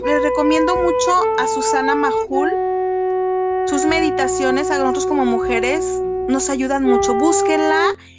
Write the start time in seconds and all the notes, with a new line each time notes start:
0.00 B4
1.17 A4
2.25 F#4
6.81 G4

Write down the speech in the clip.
recomiendo mucho a Susana Majul. Sus meditaciones a nosotros como mujeres nos ayudan mucho. Búsquenla